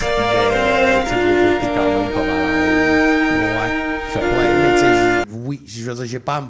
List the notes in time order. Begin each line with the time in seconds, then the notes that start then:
0.00 A#3 A#4 D5 F5
0.49 C4 C5
1.04 D4 F4 A#4
1.60 A#3 D4
2.10 D#4 G5
4.20 D4 F4 F5